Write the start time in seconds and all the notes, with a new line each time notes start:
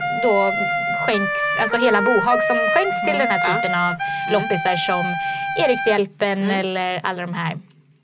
0.00 F5
1.13 D5
1.70 A#4
2.29 D#5
2.83 F5
3.98 G5